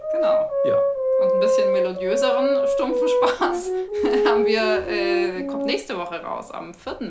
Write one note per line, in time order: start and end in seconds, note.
0.00 0.48 D#5
0.48 0.94 C#5
0.94 1.92 C5
1.93 2.88 C#5
2.88 3.37 B4
3.39 3.62 F4
3.62 3.86 F#4
3.88 4.59 G#4
4.59 4.84 F#4
4.85 5.34 F4
5.35 5.84 C#4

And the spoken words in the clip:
Genau. Ja. Und ein bisschen melodiöseren, stumpfen Spaß haben wir, äh, kommt nächste Woche raus, am 4.